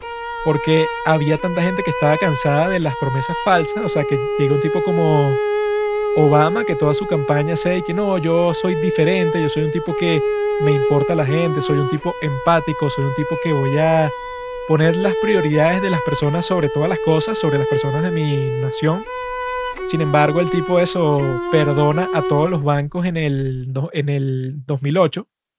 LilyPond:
\new Staff \with { instrumentName = "violin" } { \time 4/4 \tempo 4 = 85 ais'2 b'2 | ais'4 gis'2.~ | gis'1 | a'2 gis'2 |
fis'4 b'2.~ | b'4 a'4 b'4 a'4~ | a'2. b'4 | fis'2 f'4 fis'4 | }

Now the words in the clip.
porque había tanta gente que estaba cansada de las promesas falsas, o sea, que llega un tipo como Obama, que toda su campaña sea que no, yo soy diferente, yo soy un tipo que me importa la gente, soy un tipo empático, soy un tipo que voy a poner las prioridades de las personas sobre todas las cosas, sobre las personas de mi nación. Sin embargo, el tipo eso perdona a todos los bancos en el, en el 2008.